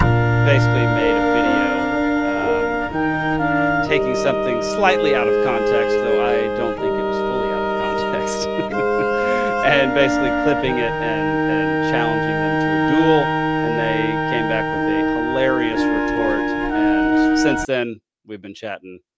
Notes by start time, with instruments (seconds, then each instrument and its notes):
0.00 tuba A#2, cello D4, violin A#4, clarinet F5
0.97 tuba A#3
1.44 tuba C4
1.92 tuba D4
2.44 tuba A#3
2.90 tuba D#3, cello D#4, clarinet G5
3.37 cello D4, clarinet F5
3.86 tuba G3, cello D#4, clarinet D#5
4.83 tuba G#3, violin G#4, clarinet C5
6.77 tuba G3, violin A#4, clarinet D#5
8.70 tuba G#3, violin C5, clarinet F5
9.66 tuba A#3, cello D4, violin A#4
10.63 tuba D#3, cello D#4, clarinet G5
14.74 tuba D#4
15.73 tuba D4, cello F4, clarinet G#5
16.69 tuba D#4, cello D#4, clarinet F#5